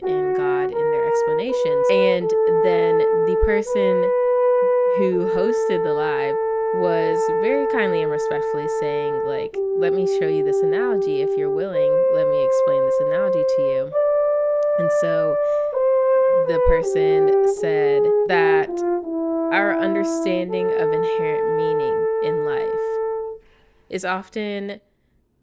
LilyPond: \new Staff \with { instrumentName = "horn" } { \time 4/4 \tempo 4 = 82 fis'4 ais'4 b'4 a'4~ | a'4 b'2 a'4~ | a'1~ | a'4 g'2. |
c''2. d''4~ | d''4. c''4 b'8 g'4 | gis'4 g'8 f'8 e'2 | a'1 | }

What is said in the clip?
in God in their explanations. And then the person who hosted the live was very kindly and respectfully saying, like, let me show you this analogy. If you're willing, let me explain this analogy to you. And so the person said that our understanding of inherent meaning in life is often